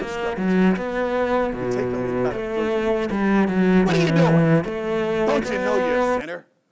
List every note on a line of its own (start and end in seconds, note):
0.00 0.37 A#3
0.37 0.76 F#3
0.76 1.53 B3
1.53 2.31 B2
2.31 3.09 A3
3.10 3.47 G3
3.47 3.86 F#3
3.86 4.64 E3
4.64 5.42 A3
5.43 6.21 B3